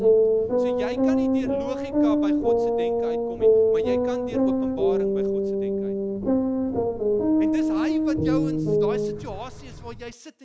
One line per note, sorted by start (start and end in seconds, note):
0.00 0.48 A3
0.49 0.96 B3
0.96 1.44 C4
1.46 1.92 C#4
1.92 2.40 D4
2.42 3.38 A#3
3.39 3.84 A3
3.84 4.32 B3
4.33 4.77 C4
4.77 6.21 G3
6.25 6.73 C4
6.74 6.98 A#3
6.98 7.19 G#3
7.19 8.15 D#4
8.17 8.65 D#3
8.65 9.13 G#3